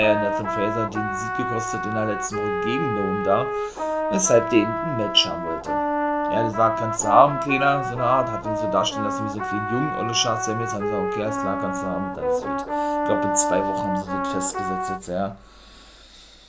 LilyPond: \new Staff \with { instrumentName = "trombone" } { \time 4/4 \tempo 4 = 128 dis'4 e'4 fis'2~ | fis'4 gis'2. | dis'4 e'2. | d'2 e'4 d'8 e'8 |
fis'4 e'4 dis'4 cis'4 | fis'2. gis'4 | cis'2 b8 cis'8 d'4~ | d'2 cis'4 fis'4 | }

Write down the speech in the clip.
ja Nathan Fraser den Sieg gekostet in der letzten Woche gegen Noam da, weshalb der eben ein Match haben wollte. Er hat gesagt, kannst du haben, Kleiner, so eine Art, hat ihn so darstellen lassen wie so klein jung, Olle Charles Samuels, hat gesagt, okay, alles klar, kannst du haben und dann ist gut. Ich glaube, in zwei Wochen haben sie das festgesetzt jetzt, ja.